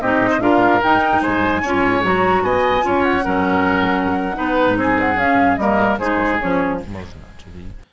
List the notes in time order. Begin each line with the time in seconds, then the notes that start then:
0.00 C4 D#4 G4 D#5
0.30 C5
0.39 D4 F4 A#4 F5
0.82 D#4 G5
1.21 G#3 C5 G#5
1.61 C#4 F4 C#5
2.02 F#3 F#4 A#5
2.42 B3 D#5 G#5
2.81 C#4 F4 C#5
3.03 F#5
3.24 F#3 C#4 A#4
4.34 B3 D#4 B4
4.76 C4 G#4 G#5
4.99 F#5
5.15 C#4 F5
5.56 G3 A#3 A#4 D#5
5.98 G#3 D#4 G#4 C5
6.39 F3 C#4 C#5